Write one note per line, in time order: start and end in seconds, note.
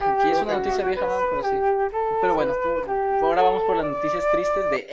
0.00 0.45 G4
0.46 0.94 F#4
0.95 1.42 B4
1.42 1.89 G4
1.92 2.37 A4
2.37 2.85 B4
2.86 3.34 G4
3.36 3.81 A4
3.81 4.76 D5